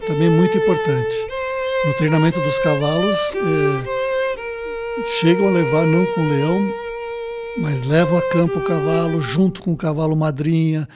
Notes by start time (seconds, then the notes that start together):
0.00 A4
1.28 C5
2.05 A#4
2.31 C5
2.80 D5
3.33 G4
3.85 C5
4.36 A#4
7.97 C5
8.45 G4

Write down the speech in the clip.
também muito importante no treinamento dos cavalos, é, chegam a levar, não com o leão, mas levam a campo o cavalo, junto com o cavalo madrinha.